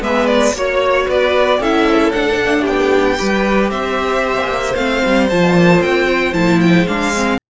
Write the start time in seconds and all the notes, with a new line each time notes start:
0.00 G#3 B3 B4 E5
0.26 D5
0.53 A#3 F#4 C#5
1.07 B3 B4 D5
1.59 C#4 E4 A4 E5
2.11 D4 F#5
2.61 B3 G4 G5
3.17 G3 G4 B4
3.70 C4 C5 E5
4.48 A#3
4.75 A3 C4 F5
5.05 G3
5.29 F3 F4 A5
5.81 C4 G5
6.33 F3 E4 A5
6.60 G5
6.87 G#3 D4 F5
7.15 C4